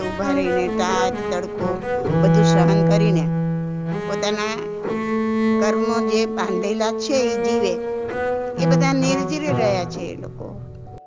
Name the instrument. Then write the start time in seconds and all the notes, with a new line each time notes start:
double bass
0.00 D#4
0.22 C#4
0.44 B3
0.66 A3
0.93 B3
1.13 G#3
1.61 F#3
1.82 B3
2.07 E3
3.92 G#3
4.88 A3
7.17 A#3
8.11 B3
8.57 E3
9.05 F#3
9.49 B2